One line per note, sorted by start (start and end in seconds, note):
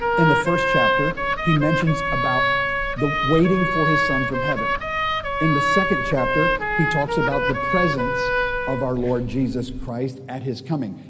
0.00 0.45 A#4
0.45 1.13 C5
1.16 1.36 C#5
1.36 1.59 D#5
1.60 1.83 C5
1.86 2.97 C#5
2.97 3.42 D#5
3.43 4.32 C#5
4.32 4.55 C5
4.55 4.78 C#5
4.80 5.23 D#5
5.23 6.14 C#5
6.16 6.59 C5
6.59 7.04 G#4
7.08 7.30 A#4
7.31 7.53 B4
7.53 7.97 C#5
7.97 8.88 B4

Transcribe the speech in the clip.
in the first chapter, he mentions about the waiting for his son from heaven. In the second chapter, he talks about the presence of our Lord Jesus Christ at his coming.